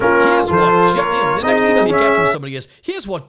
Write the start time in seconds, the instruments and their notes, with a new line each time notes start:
0.00 tuba A#3, trombone C#4, horn F4, trumpet A#4
0.47 tuba F3, trombone F4, horn A4, trumpet C5
0.92 tuba A#3, horn A#4, trumpet C#5
1.42 tuba C4, trombone D#4, horn G#4, trumpet D#5
1.88 trombone C#4, tuba C#4, trumpet E5